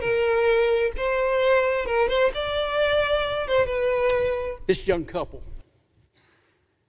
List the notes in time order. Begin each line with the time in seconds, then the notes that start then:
0.00 A#4
0.97 C5
1.85 A#4
2.08 C5
2.34 D5
3.47 C5
3.66 B4